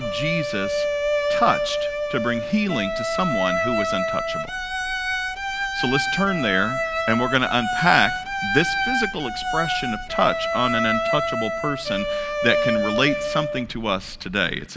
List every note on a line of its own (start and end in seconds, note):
0.00 2.68 D5
2.68 4.46 E5
4.46 5.36 F#5
5.36 6.25 G5
6.26 7.38 E5
7.40 8.25 F#5
8.25 9.15 G5
9.19 10.09 F#5
10.09 11.85 E5
11.85 13.64 D5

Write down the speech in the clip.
Jesus touched to bring healing to someone who was untouchable. So let's turn there and we're going to unpack this physical expression of touch on an untouchable person that can relate something to us today. It's